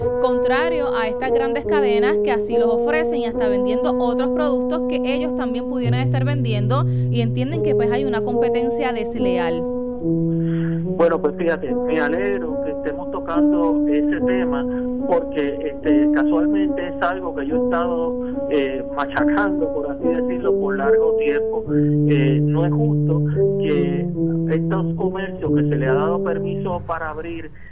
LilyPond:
\new Staff \with { instrumentName = "tuba" } { \time 4/4 \tempo 4 = 72 b4. ais8 gis4 ais4 | b2. b,4~ | b,4 gis4 ais4 b4 | e4 fis4 b4 cis'4 |
d'4 b4 cis'4 d'4 | cis'4 b4 cis'4 d'8 cis'8 | b8 g8 a4 d2 | g8 f8 e4 fis8 d8 g4 | }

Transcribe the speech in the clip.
contrario a estas grandes cadenas que así los ofrecen y hasta vendiendo otros productos que ellos también pudieran estar vendiendo y entienden que pues hay una competencia desleal. Bueno, pues fíjate, me alegro que estemos tocando ese tema porque este casualmente es algo que yo he estado eh, machacando, por así decirlo, por largo tiempo. Eh, no es justo que estos comercios que se le ha dado permiso para abrir